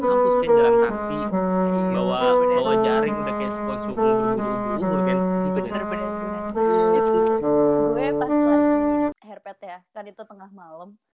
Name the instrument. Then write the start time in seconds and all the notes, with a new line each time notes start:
bassoon
0.00 B3
0.45 A#3
0.87 G#3
1.30 F#3
2.18 B3
2.64 A3
3.05 G#3
3.96 A3
4.36 G#3
4.80 F#3
5.69 G#3
6.54 A3
7.40 D3
8.26 D4